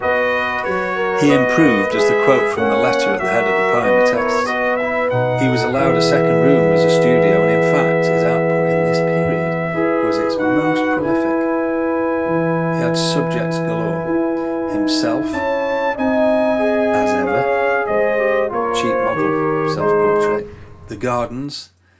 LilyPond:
<<
  \new Staff \with { instrumentName = "trumpet" } { \time 4/4 \tempo 4 = 94 dis''4 cis''4 dis''4 e''4 | fis''4 e''4 dis''8 cis''8 dis''8 e''8 | fis''4 e''2.~ | e''1~ |
e''16 fis''4 gis''2~ gis''8.~ | gis''1 | a''4 gis''2 f''4 | dis''4 cis''2 c''4 | }
  \new Staff \with { instrumentName = "horn" } { \time 4/4 b'4. ais'8 b'2 | cis''4 ais'4 b'8 ais'8 b'4~ | b'8 a'8 gis'2.~ | gis'2.~ gis'16 b'8.~ |
b'1~ | b'1 | cis''4 dis''2 cis''4 | c''4 ais'8 c''8 ais'4 gis'4 | }
  \new Staff \with { instrumentName = "trombone" } { \time 4/4 fis'2. gis'4 | cis'4 fis'4. e'8 fis'8 e'8 | dis'4 b2.~ | b2.~ b16 gis'8.~ |
gis'16 fis'4 e'2~ e'8.~ | e'1~ | e'4 dis'4 gis'2~ | gis'8 g'8 f'4 g'4 dis'4 | }
  \new Staff \with { instrumentName = "tuba" } { \time 4/4 b4 fis4 b8 ais8 gis4 | ais4 fis4 b2 | b,4 e2.~ | e2.~ e16 e'8.~ |
e'16 dis'4 e'2 e8.~ | e2 e'4 dis'4 | cis'4 c'2 cis'4 | gis4 ais4 dis4 gis4 | }
>>